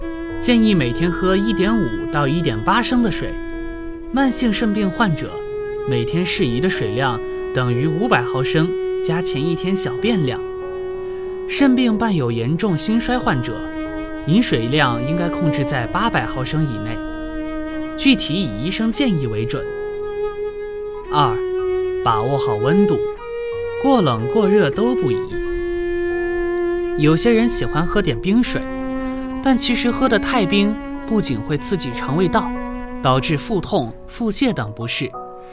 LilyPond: \new Staff \with { instrumentName = "viola" } { \time 4/4 \tempo 4 = 57 e'1 | dis'4 gis'4 fis'2~ | fis'1 | dis'2 d'4 dis'4~ |
dis'2 gis'2 | fis'4 gis'4 ais'4 gis'8 fis'8 | f'2. c'4 | cis'2 b2 | }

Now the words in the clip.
建议每天喝一点五到一点八升的水；慢性肾病患者。每天适宜的水量等于五百毫升加前一天小便量。肾病伴有严重心衰患者，饮水量应该控制在八百毫升以内，具体以医生建议为准。二，把握好温度，过冷过热都不宜。有些人喜欢喝点冰水，但其实喝的太冰不仅会刺激肠胃道，导致腹痛、腹泻等不适。